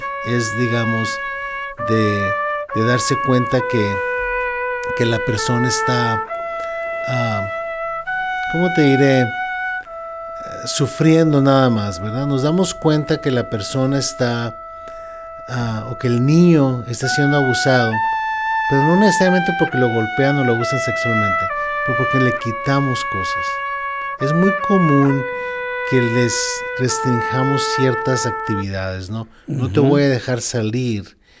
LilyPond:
\new Staff \with { instrumentName = "trumpet" } { \time 4/4 \tempo 4 = 67 cis''2 d''4 cis''4 | b'2 a'4 e''4~ | e''4 fis''2 e''4~ | e''1~ |
e''2. fis''4 | a''4. g''8 fis''4 e''4 | d''4 cis''2 d''8 cis''8 | b'2 a'2 | }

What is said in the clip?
es, digamos, de, darse cuenta que, que, la persona está, uh, ¿cómo te diré? Sufriendo nada más, ¿verdad? Nos damos cuenta que la persona está Ah, o que el niño está siendo abusado, pero no necesariamente porque lo golpean o lo abusan sexualmente, pero porque le quitamos cosas. Es muy común que les restringamos ciertas actividades, ¿no? No te voy a dejar salir,